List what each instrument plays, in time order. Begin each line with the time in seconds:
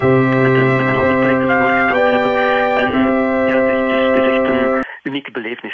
0.00 tuba C3, trombone G4, horn C5, trumpet E5
0.99 tuba C4
1.48 trumpet F5
1.91 tuba B3, horn D5, trumpet G5
2.91 tuba C4, horn C5, trumpet E5